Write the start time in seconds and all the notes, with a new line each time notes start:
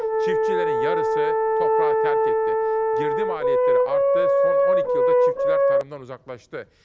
0.00 A4
3.40 B4
3.88 C#5
4.85 B4
5.35 C#5